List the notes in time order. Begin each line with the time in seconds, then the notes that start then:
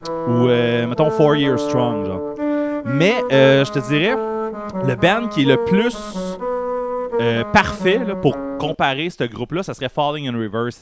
0.02 E3
0.95 A3
1.40 D3
2.36 D4
2.83 C#4
3.07 B3
3.30 A3
3.55 G#3
4.04 A3
4.51 G#3
4.72 F#3
4.96 G#3
5.43 A#3
5.92 G#3
6.13 F#3
6.38 B3
7.10 A#3
7.33 G#3
7.78 F#3
8.27 C#3